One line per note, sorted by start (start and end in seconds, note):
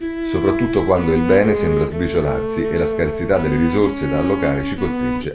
0.00 0.96 E4
0.96 1.43 B3
1.43 1.90 G#3
1.92 3.34 A3
3.34 3.81 B3
3.81 4.76 C#4
4.76 5.24 B3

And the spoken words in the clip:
soprattutto quando il bene sembra sbriciolarsi e la scarsità delle risorse da allocare ci costringe